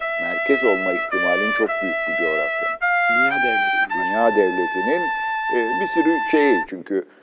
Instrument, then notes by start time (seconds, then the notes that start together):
trumpet
0.00 E5
1.10 D5
1.67 E5
2.80 F5
3.31 G5
3.89 A5